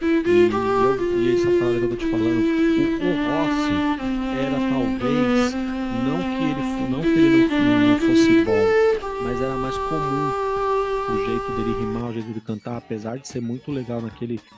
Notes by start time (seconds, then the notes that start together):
0.01 E4
0.25 F4
0.51 G4
0.97 F4
2.00 E4
3.00 D4
3.97 C4
5.00 B3
5.50 C4
7.03 E4
7.49 D4
8.00 E4
8.45 A4
9.01 G4